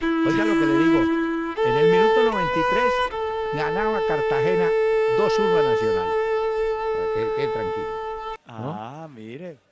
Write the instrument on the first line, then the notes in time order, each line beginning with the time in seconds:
violin
0.01 E4
1.55 A4
2.32 B4
3.11 A4